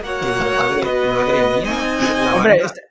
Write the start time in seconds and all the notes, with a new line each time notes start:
0.00 A#3 F#4 C#5 F#5
0.82 B3 B4 D#5
1.63 C4 D#4 D#5 G#5